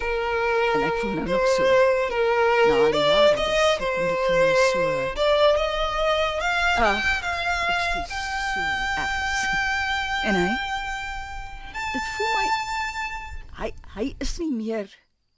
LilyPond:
\new Staff \with { instrumentName = "violin" } { \time 4/4 \tempo 4 = 143 ais'2. c''4~ | c''4 ais'2 d''4 | dis''4 c''2.~ | c''16 d''4 dis''2 f''8.~ |
f''16 g''4 f''2 g''8.~ | g''1~ | g''1 | a''1 | }